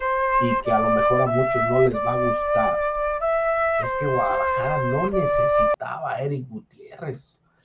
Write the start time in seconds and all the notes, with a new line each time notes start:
0.00 C5
0.64 D5
1.25 E5
1.93 D5
3.20 E5
3.82 C5
5.12 D5